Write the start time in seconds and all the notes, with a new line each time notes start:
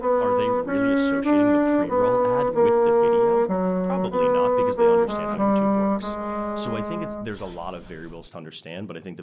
0.00 B3
0.66 C#4
1.24 D4
1.89 B3
2.54 A#3
3.47 F#3
4.10 B3
4.76 A#3
5.06 G#3
5.37 G3
6.01 G#3